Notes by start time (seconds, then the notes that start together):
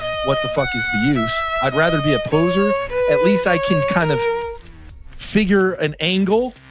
0.00 D#5
0.56 F#5
1.15 E5
1.70 D#5
2.31 C#5
2.89 B4
3.44 C#5
3.99 A#4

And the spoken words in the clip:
what the fuck is the use. I'd rather be a poser. At least I can kind of figure an angle